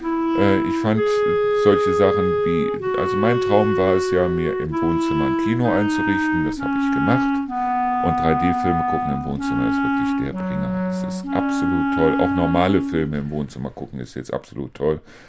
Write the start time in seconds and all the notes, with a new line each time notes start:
0.00 E4
0.93 G#4
2.79 F#4
4.69 E4
5.61 D#4
6.56 C#4
7.47 B3
9.36 C#4
10.30 F#3
11.24 C#4